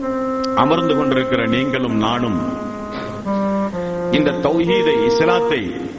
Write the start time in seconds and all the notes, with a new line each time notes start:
0.00 C4
1.88 G#3
3.24 G3
3.71 F3
4.66 A#3